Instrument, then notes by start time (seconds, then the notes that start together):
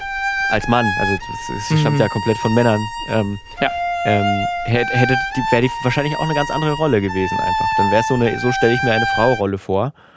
violin
0.00 G5
0.60 G#5
1.19 A#5
3.56 F5
4.73 G5
5.31 A5
5.61 A#5
7.07 A5
8.24 G5